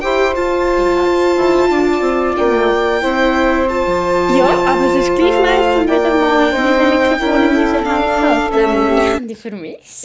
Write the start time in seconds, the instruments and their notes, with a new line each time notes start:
0.00 bassoon E4, viola G4, saxophone C5, violin G5
0.34 viola F4, bassoon F4, violin A5
1.36 bassoon E4
1.69 bassoon D4, saxophone D5
2.00 bassoon C4
2.35 bassoon A#3, violin G5
3.01 bassoon C4, viola E4, saxophone C5
3.68 viola F4, violin A5
3.86 bassoon F3
5.19 bassoon A3, violin F5
5.86 bassoon A#3, saxophone D5, violin G5
6.20 viola D#4
6.36 viola D4
6.50 bassoon C4, viola D#4, saxophone C5
7.19 bassoon C#4, viola E4, saxophone A#4
7.52 saxophone A4
7.84 bassoon D4, viola D4, violin F5
8.50 bassoon A3, viola C#4, violin E5
8.84 saxophone G4